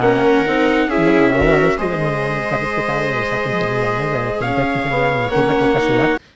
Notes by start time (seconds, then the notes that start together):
0.00 A#3 C#4 A#4 F#5
0.45 C4 D#4
0.87 C#4 E4 G#4 E5
1.33 F#4 A#4
1.77 G#3 G#4 C5 D#5
4.41 C#4 C#5 F5
4.90 B3
5.29 A#3 C#4 F#5
5.76 D#4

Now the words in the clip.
eh, bueno, hau adostu genuenean elkarrizketa hau esaten Mm. zenidan, ez? Eh, Planteatzen zenidan muturreko kasu bat,